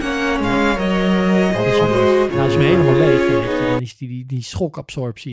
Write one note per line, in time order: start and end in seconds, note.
0.00 0.39 A#3
0.00 0.75 C#4
0.00 1.52 C#5
0.00 0.38 F#5
0.39 0.77 G#3
0.39 0.78 F5
0.75 1.54 F#3
0.75 1.51 A#4
0.75 2.30 D#5
1.52 2.28 G#3
1.52 1.90 G#4
1.52 2.28 C5
1.90 2.28 F#4
2.28 3.04 C#3
2.28 3.43 F4
2.28 3.79 G#4
2.28 3.79 C#5
3.04 3.42 C#4
3.44 3.79 B3
3.44 3.79 D#4